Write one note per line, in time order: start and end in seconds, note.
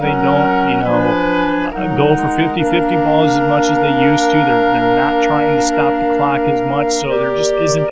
0.00 0.85 F#3
0.00 0.87 C#4
0.00 0.84 A#4
0.00 0.85 F#5
0.84 1.70 F3
0.84 1.72 D4
0.84 1.69 B4
0.84 1.71 G#5
1.70 2.15 F#3
1.70 2.55 D#4
1.70 7.90 A#4
1.70 2.57 F#5
2.15 2.58 G#3
2.55 7.90 A#3
2.55 7.05 D4
2.55 7.07 F5
7.07 7.90 G4
7.07 7.90 D5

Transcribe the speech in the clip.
they don't, you know, uh, go for 50-50 balls as much as they used to. They're they're not trying to stop the clock as much, so there just isn't